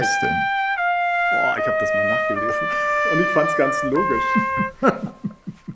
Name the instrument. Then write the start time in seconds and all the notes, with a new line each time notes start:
trumpet
0.00 G5
0.77 F5
1.56 D#5
2.35 D5
3.94 C5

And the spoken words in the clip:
das denn? Oh, ich habe das mal nachgelesen und ich fand es ganz logisch.